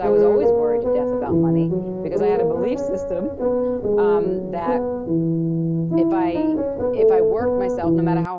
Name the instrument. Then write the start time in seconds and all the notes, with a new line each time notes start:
tuba
0.02 G#3
0.41 A#3
0.83 B3
1.30 E3
1.69 F#3
2.13 G#3
2.34 A#3
2.54 B3
2.73 C#4
3.39 B3
3.83 G#3
4.22 F#3
4.65 B3
5.06 E3
5.90 E4
6.34 D#4
6.56 C#4
6.79 B3
6.95 A3
7.39 B3
7.82 E3